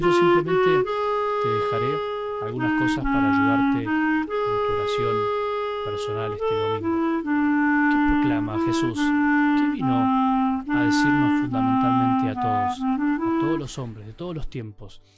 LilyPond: \new Staff \with { instrumentName = "clarinet" } { \time 4/4 \tempo 4 = 141 f'4 fis'4 gis'2~ | gis'2 dis'4 cis'4~ | cis'4 dis'4 gis'2~ | gis'2. a'4 |
e'4 d'2. | e'4 d'2 c'4~ | c'4 d'2 c'4~ | c'4 b4 c'8 d'8 e'4 | }